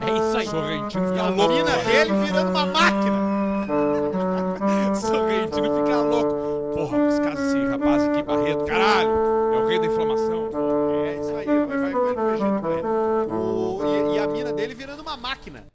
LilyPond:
\new Staff \with { instrumentName = "bassoon" } { \time 4/4 \tempo 4 = 131 a4 gis4 fis4 e4 | a8 g8 fis4 g2 | d4 fis4 g4 a4 | d2. d'4 |
cis'4 d'4 d4 a4~ | a2. d4~ | d4 d'8 cis'8 b8 a8 g8 e8 | a4 a,4 d2 | }